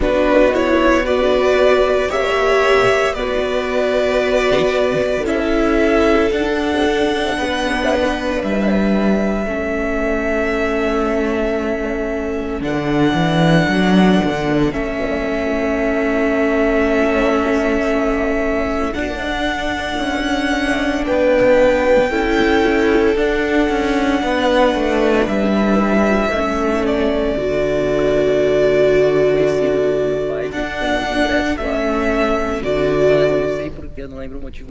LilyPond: <<
  \new Staff \with { instrumentName = "violin" } { \time 4/4 \tempo 4 = 57 b'8 cis''8 d''4 e''4 d''4~ | d''4 e''4 fis''2 | e''1 | fis''2 e''2~ |
e''2 fis''2 | g''2 fis''2 | e''4. d''2~ d''8~ | d''4 fis''4 e''4 d''4 | }
  \new Staff \with { instrumentName = "violin" } { \time 4/4 fis'4 b'4 cis''4 b'4~ | b'4 a'2 b'4~ | b'4 a'2.~ | a'1~ |
a'1 | b'4 a'2 b'4~ | b'4 a'2.~ | a'1 | }
  \new Staff \with { instrumentName = "viola" } { \time 4/4 d'8 e'8 fis'4 g'4 fis'4~ | fis'4 e'4 d'2~ | d'4 cis'2. | d'2 cis'2~ |
cis'2 d'2~ | d'4 e'4 d'2~ | d'4 cis'4 fis'2~ | fis'4 d'4 cis'4 fis'4 | }
  \new Staff \with { instrumentName = "cello" } { \time 4/4 b2 ais4 b4~ | b4 cis'4 d'4 b4 | g4 a2. | d8 e8 fis8 d8 a2~ |
a2 d'4 cis'4 | b4 cis'4 d'8 cis'8 b8 a8 | g4 a4 d2~ | d4 d'4 a4 d4 | }
>>